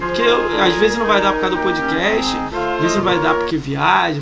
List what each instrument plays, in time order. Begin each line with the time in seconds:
0.00 bassoon F3, clarinet F4, oboe G#4, flute C5
0.23 bassoon D#3
0.49 bassoon D3, flute A#4
0.75 bassoon A#2
1.00 bassoon D#3, clarinet D#4
1.52 bassoon D#2, oboe G4
1.78 clarinet C#4
2.00 bassoon G#2, clarinet C4, oboe D#4, flute G#4
2.50 bassoon A3, clarinet F4, oboe C5, flute F5
2.80 flute D#5
3.02 bassoon A#3, oboe A#4, flute C#5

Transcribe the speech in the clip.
Porque eu, às vezes não vai dar por causa do podcast, às vezes não vai dar porque viaja.